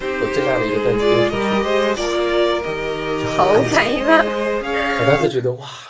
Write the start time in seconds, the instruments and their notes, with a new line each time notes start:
0.00 cello C4, viola D#4, violin G4 C5
0.32 cello A#3
0.67 cello G#3, violin G#4
0.99 viola F4, violin D5
1.28 cello G3, viola G4, violin A#4 D#5
1.63 cello G#3, violin C5
1.96 cello A#3, viola F4, violin A#4 D5
2.62 cello D#3, viola G4, violin D#5
3.94 cello G#3, viola G#4, violin C5
4.60 cello C#4, violin C#5 F5